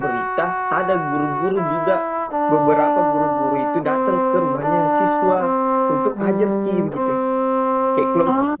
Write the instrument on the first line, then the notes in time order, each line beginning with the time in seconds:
trombone
0.00 F#4
1.56 E4
2.30 D4
3.83 C4
4.61 D4
5.38 C4
6.15 G3
6.92 C4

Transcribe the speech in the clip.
berita ada guru-guru juga beberapa guru-guru itu datang ke rumahnya siswa untuk ajar ki begitu. Kayak kelompok